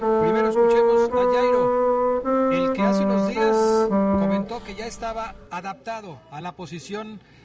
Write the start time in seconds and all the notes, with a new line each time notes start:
0.00 A3
0.53 A#3
1.09 B3
2.23 C4
2.76 G3
3.34 A3
3.88 G3